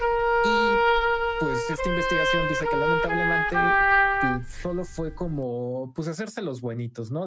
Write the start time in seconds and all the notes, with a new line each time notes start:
0.00 A#4
1.78 C5
2.63 A#4
3.08 G#4
3.53 G4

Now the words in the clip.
y pues esta investigación dice que lamentablemente solo fue como pues hacerse los buenitos, ¿no?